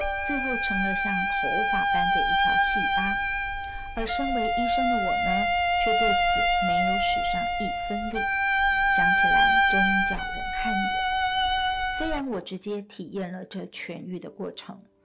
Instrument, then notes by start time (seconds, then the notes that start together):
violin
0.00 G5
4.07 F5
8.13 G5
10.17 F#5